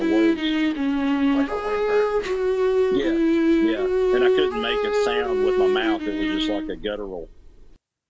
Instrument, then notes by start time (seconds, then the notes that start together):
viola
0.00 E4
0.36 D#4
0.75 C#4
1.47 G#4
2.25 F#4
3.02 E4
3.76 F#4
4.51 G#4
5.24 F#4
5.82 E4
5.99 D#4